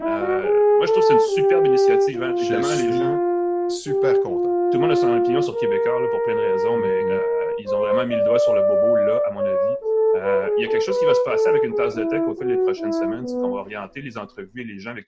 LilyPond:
\new Staff \with { instrumentName = "horn" } { \time 4/4 \tempo 4 = 141 e'8 fis'8 gis'4 a'4 g'4~ | g'4 f'2.~ | f'4 g'4 f'2~ | f'4 ais'2.~ |
ais'2 c''4 d''4~ | d''2 cis''4 a'4 | b'8 gis'8 a'8 b'4 a'4 gis'8 | e'4 fis'4 e'4 b4 | }